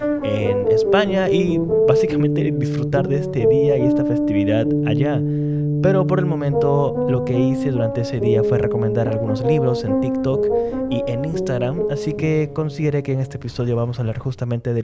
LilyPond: \new Staff \with { instrumentName = "tuba" } { \time 4/4 \tempo 4 = 143 d'8 cis'8 b8 a8 g8 fis8 g8 e8 | a4 d2 fis4 | a4 d'2 d4~ | d2.~ d8 ais8~ |
ais8 b4 c'4 cis'4 gis8~ | gis4. cis'8 c'8 ais4 c'8~ | c'8 gis8 ais8 c'8 cis'4 fis4 | gis4 cis2. | }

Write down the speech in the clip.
en España y básicamente disfrutar de este día y esta festividad allá. Pero por el momento lo que hice durante ese día fue recomendar algunos libros en TikTok y en Instagram, así que consideré que en este episodio vamos a hablar justamente de